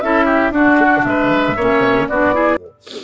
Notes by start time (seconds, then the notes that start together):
0.00 C#4 E4 A4 E5
0.25 G4
0.50 D4 F#4 F#5
1.04 G#3 B4 E5
1.56 A#3 C#4 C#5
2.08 B3 D4 F#4 D5
2.33 E4 G#4